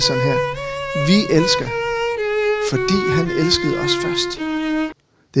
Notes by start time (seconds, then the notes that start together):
0.00 B4
0.55 C#5
1.35 B4
1.65 A#4
2.17 G#4
2.73 F#4
3.26 F4
4.37 D#4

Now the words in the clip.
sådan her, vi elsker, fordi han elskede os først. Det